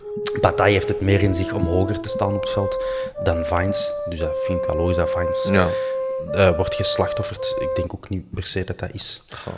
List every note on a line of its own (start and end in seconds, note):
0.00 1.02 G#4
1.02 2.06 E4
2.06 3.11 C5
3.14 4.18 D5
4.18 6.27 C5
6.27 7.32 D5
7.35 7.87 C5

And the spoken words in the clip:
Bataille heeft het meer in zich om hoger te staan op het veld dan Vines. Dus dat vind ik wel logisch dat Vines Ja. Eh, wordt geslachtofferd. Ik denk ook niet per se dat dat is.